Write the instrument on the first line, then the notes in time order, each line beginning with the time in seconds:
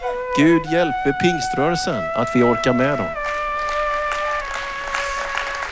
flute
0.01 B4
0.64 F#5
1.90 E5
3.14 D5
4.40 C#5